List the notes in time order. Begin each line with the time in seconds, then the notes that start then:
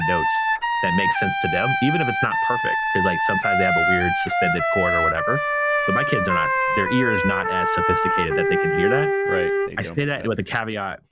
0.00 A5
0.61 A#5
1.14 G5
2.30 A5
3.43 F5
4.00 G5
4.29 F5
4.58 E5
5.16 D5
6.29 C5
6.85 B4
7.43 A4
8.29 G4